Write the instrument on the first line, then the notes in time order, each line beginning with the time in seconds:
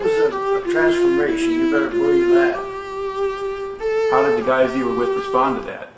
viola
0.00 A4
0.31 G4
0.64 F4
1.27 E4
1.91 F4
2.53 G4
3.80 A4
4.41 G4